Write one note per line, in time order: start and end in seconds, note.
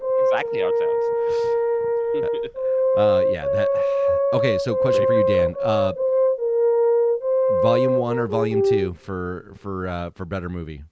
0.00 0.40 C5
0.40 2.53 A#4
2.54 3.39 C5
3.39 4.67 C#5
4.67 5.52 C5
5.52 5.95 C#5
5.96 6.38 C5
6.38 7.21 A#4
7.21 8.06 C5
8.06 8.28 A#4
8.29 8.49 G#4
8.49 8.92 G4